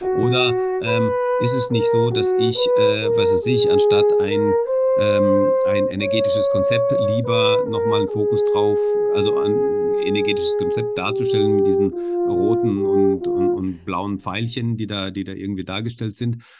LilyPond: \new Staff \with { instrumentName = "horn" } { \time 4/4 \tempo 4 = 141 fis'2 b'2 | ais'4 fis'4 b'4 ais'4 | gis'2 ais'4 c''4~ | c''2 cis''2~ |
cis''4 b'4 ais'4 gis'4~ | gis'1~ | gis'2 g'2 | f'2 g'4 f'4 | }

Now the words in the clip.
Oder ähm, ist es nicht so, dass ich, äh, was weiß ich, anstatt ein ähm, ein energetisches Konzept lieber nochmal einen Fokus drauf, also ein energetisches Konzept darzustellen mit diesen roten und, und, und blauen Pfeilchen, die da, die da irgendwie dargestellt sind.